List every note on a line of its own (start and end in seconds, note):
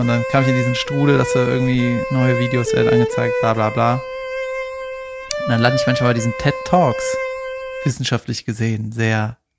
0.02 0.86 C5
0.86 1.74 B4
1.77 2.65 C5
2.65 3.09 A4
3.09 3.53 B4
3.54 5.29 C5
5.29 6.16 D5
6.16 7.91 C5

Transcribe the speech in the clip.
Und dann kam ich in diesen Strudel, dass da irgendwie neue Videos werden angezeigt, bla bla bla. Und dann lande ich manchmal bei diesen TED Talks, wissenschaftlich gesehen, sehr